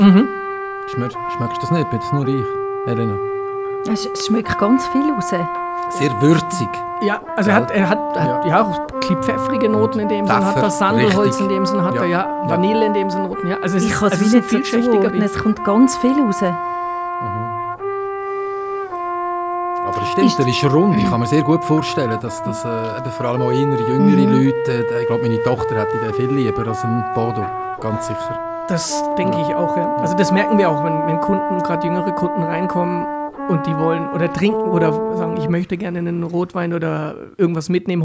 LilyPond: \new Staff \with { instrumentName = "trombone" } { \time 4/4 \tempo 4 = 54 g'4 f'4 g'2 | f'2~ f'8 e'8 d'4 | c'4 d'4 c'4 d'4 | g'2 f'2 |
g'4 f'2. | e'4 a'4 ais'4 a'8 g'8 | fis'4 e'4 d'2~ | d'2 cis'4 a4 | }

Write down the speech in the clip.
Mhm. Schmeckst, schmeckst du das nicht? Bin das nur ich, Elena? Es schmeckt ganz viel raus. Sehr würzig. Ja, also er hat, er hat, hat ja. Ja. auch pfeffrige Noten in dem Sinn, hat er Sandelholz richtig. in dem Sinn, hat Ja. er ja Ja. Vanille in dem Sinn Noten, ja. Also es Ich ist, kann es also es ein nicht so vielschichtiger zuordnen. Wein. Es kommt ganz viel raus. Aber es stimmt, Ist- er ist rund. Ich kann mir sehr gut vorstellen, dass das äh, eben vor allem auch eher jüngere Leute, äh, ich glaube, meine Tochter hätte den viel lieber als ein Bordeaux, ganz sicher. Das denke ich auch, ja. Also das merken wir auch, wenn, wenn Kunden, gerade jüngere Kunden reinkommen und die wollen oder trinken oder sagen, ich möchte gerne einen Rotwein oder irgendwas mitnehmen